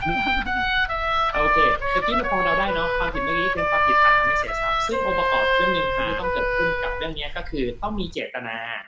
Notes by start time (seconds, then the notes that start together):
0.00 G5
0.45 F#5
0.88 E5
1.33 D5
1.80 C#5
2.01 D5
2.11 E5
2.22 C#5
2.66 B4
3.13 C#5
3.56 D5
4.47 E5
4.91 C5
6.21 B4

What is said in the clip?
โอเคตะกี้เราพอเราได้เนาะความผิดเมื่อกี้เป็นความผิดฐานทำให้เสียทรัพย์ ซึ่งองค์ประกอบเรื่องหนึ่งครับที่ต้องเกิดขึ้นกับเรื่องนี้ก็คือต้องมีเจตนา